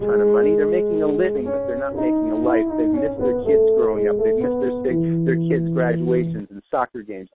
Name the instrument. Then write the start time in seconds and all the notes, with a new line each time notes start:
tuba
0.00 G#3
1.44 C#4
1.96 D#4
2.45 E4
2.69 D#4
2.93 C#4
3.19 B3
3.45 A3
3.94 G#3
4.18 A3
4.40 B3
4.88 E3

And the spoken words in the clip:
ton of money. They're making a living, but they're not making a life. They've missed their kids growing up. They've missed their their kids' graduations and soccer games.